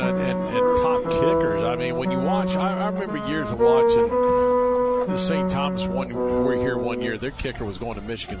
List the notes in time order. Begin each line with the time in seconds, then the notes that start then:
0.00 F#3
0.50 B3
1.03 E3
2.03 F#3
3.05 G#3
3.57 A#3
4.08 B3
5.06 F#3
6.12 B2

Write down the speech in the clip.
in, in, in top kickers. I mean, when you watch, I, I remember years of watching the St. Thomas. One we're here one year. Their kicker was going to Michigan